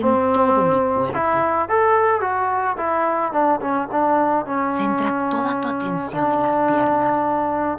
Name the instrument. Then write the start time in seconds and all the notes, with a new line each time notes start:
trombone
0.01 C4
1.13 E4
1.68 A4
2.20 F#4
2.77 E4
3.32 D4
3.60 C#4
3.91 D4
4.45 C#4
6.12 D4